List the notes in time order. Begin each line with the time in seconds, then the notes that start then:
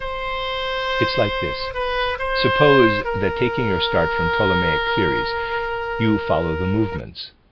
0.00 C5
1.74 B4
2.18 C5
3.04 A#4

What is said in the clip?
It's like this. Suppose that taking your start from Ptolemaic theories, you follow the movements,